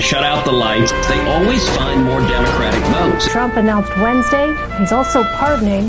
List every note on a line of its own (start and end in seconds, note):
0.00 1.87 C5
1.87 2.80 A#4
2.80 3.74 A4
3.75 4.69 D5
4.69 5.62 E5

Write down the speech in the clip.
shut out the lights, they always find more Democratic votes. Trump announced Wednesday he's also pardoning